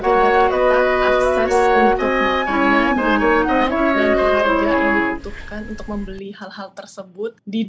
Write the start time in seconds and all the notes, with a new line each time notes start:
0.00 A#3 F#4 C#5 F#5
0.50 B3 B4 D#5
1.23 E5
1.46 A#3 C#5 F#5
1.98 C4 D#5 G#5
2.45 C#4 E4 C#5
2.95 G#3 D#4 C5
3.19 A#3 C#5
3.42 D#5 F#5
3.48 C4
3.68 C#4 E4 C#5 E5
3.93 F#4 D#5
4.16 G#3 C5
4.42 E4 C#5
4.68 C#3 G#4